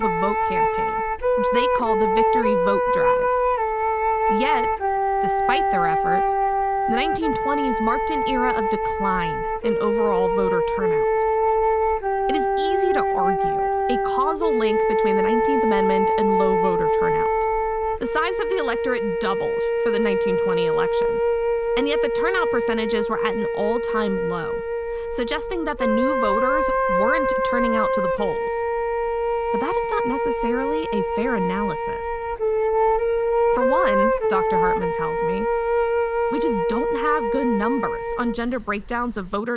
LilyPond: \new Staff \with { instrumentName = "flute" } { \time 4/4 \tempo 4 = 50 a'4 b'8 a'8 b'4 a'4 | g'2 a'2 | ais'4 a'4 g'2 | a'2. ais'4~ |
ais'1~ | ais'4. c''2 ais'8~ | ais'2. a'8 ais'8 | c''8 a'8 ais'2. | }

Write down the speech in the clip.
the Vote campaign, which they called the Victory Vote Drive. Yet, despite their effort, the 1920s marked an era of decline in overall voter turnout. It is easy to argue a causal link between the 19th Amendment and low voter turnout. The size of the electorate doubled for the 1920 election, and yet the turnout percentages were at an all time low suggesting that the new voters weren't turning out to the polls. But that is not necessarily a fair analysis. For one, Dr. Hartmann tells me, we just don't have good numbers on gender breakdowns of voter